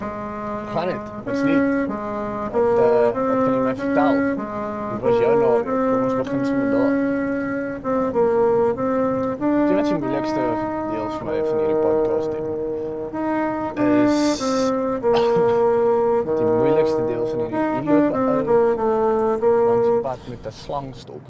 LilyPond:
\new Staff \with { instrumentName = "bassoon" } { \time 4/4 \tempo 4 = 96 gis2 cis'4 gis4 | ais4 c'4 cis'4 gis4 | ais4 c'4 cis'2~ | cis'8 c'8 ais4 c'4 d'4 |
dis'2 dis2~ | dis4 dis'4 d'4 c'4 | ais2 dis2 | dis'8 d'8 c'8 ais8 a4 ais4 | }